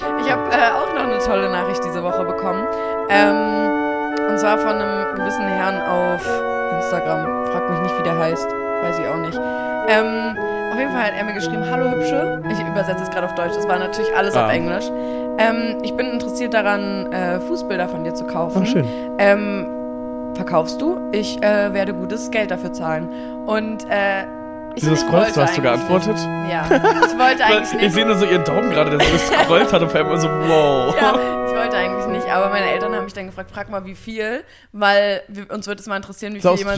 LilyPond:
<<
  \new Staff \with { instrumentName = "trumpet" } { \time 4/4 \tempo 4 = 58 d''2 e''4 fis''4~ | fis''4 g''4 fis''4 d''4 | e''4 fis''4 gis''4 fis''4 | gis''2 fis''2~ |
fis''1~ | fis''1 | gis''2. e''4 | fis''8 e''4. dis''4 cis''4 | }
  \new Staff \with { instrumentName = "horn" } { \time 4/4 a'4 b'4 a'2 | d''2 cis''4 b'4 | gis'4 b'2.~ | b'1~ |
b'1~ | b'1~ | b'2. cis''4~ | cis''4 ais'4 b'4. ais'8 | }
  \new Staff \with { instrumentName = "trombone" } { \time 4/4 fis'2 e'4 d'4 | a'4 d'8 e'8 fis'2 | e'4 dis'4 e'4 b4 | e'2 dis'2~ |
dis'1~ | dis'1 | e'2~ e'8 fis'8 gis'4 | cis'4 fis'2. | }
  \new Staff \with { instrumentName = "tuba" } { \time 4/4 d'8 cis'8 b4 cis'4 d'4~ | d'8 cis'8 b4 ais4 b4 | cis'4 b8 a8 gis8 fis8 e8 dis8 | e8 fis8 gis8 a8 b2~ |
b1~ | b1 | e'4 e4 e'8 dis'8 cis'8 b8 | ais8 gis8 fis4 b4 fis4 | }
>>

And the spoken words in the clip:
Ich habe äh, auch noch eine tolle Nachricht diese Woche bekommen. Ähm, und zwar von einem gewissen Herrn auf Instagram. Frag mich nicht, wie der heißt. Weiß ich auch nicht. Ähm, auf jeden Fall hat er mir geschrieben, hallo Hübsche. Ich übersetze es gerade auf Deutsch. Das war natürlich alles Ah. auf Englisch. Ähm, ich bin interessiert daran, äh, Fußbilder von dir zu kaufen. Ah, schön. Ähm, verkaufst du? Ich äh, werde gutes Geld dafür zahlen. Und äh, ich, Dieses ich Kreuz, du hast du geantwortet? Nicht. Ja, ich wollte eigentlich Ich nicht. sehe nur so ihren Daumen gerade, der so gescrollt hat und vor allem so, wow. Ja, ich wollte eigentlich nicht, aber meine Eltern haben mich dann gefragt, frag mal wie viel, weil wir, uns würde es mal interessieren, wie Das viel jemand.